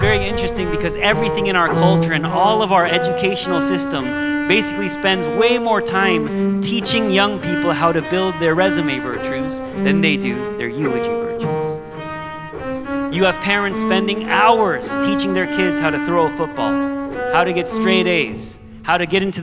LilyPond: \new Staff \with { instrumentName = "double bass" } { \time 4/4 \tempo 4 = 105 b8 ais8 gis4 dis4 e4 | fis4 b4 cis'4 d'4~ | d'4 ais4. a8 g4 | c'4 d'4 dis'4 d'4 |
c'4 g4 gis4 ais4 | dis4 dis'4 c'8 cis'8 dis'4 | a4 b4 cis'4 d'4~ | d'4 cis'4 b4 a4 | }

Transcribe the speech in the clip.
very interesting because everything in our culture and all of our educational system basically spends way more time teaching young people how to build their resume virtues than they do their eulogy virtues. You have parents spending hours teaching their kids how to throw a football, how to get straight A's, how to get into